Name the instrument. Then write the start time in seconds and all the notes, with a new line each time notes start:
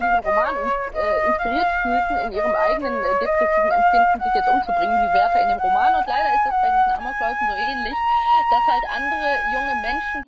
flute
0.00 F5
0.23 D#5
0.44 C#5
0.93 D#5
1.38 F5
2.33 D#5
2.80 C#5
3.25 D#5
3.70 F5
4.18 F#5
4.65 F5
5.57 F#5
6.05 G#5
6.50 F#5
6.98 G#5
7.91 A#5
8.84 G#5